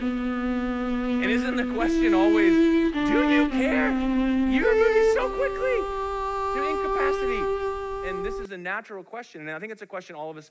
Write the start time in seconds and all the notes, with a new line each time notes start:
0.00 B3
1.79 E4
2.93 D4
3.49 C4
4.61 A4
5.20 G4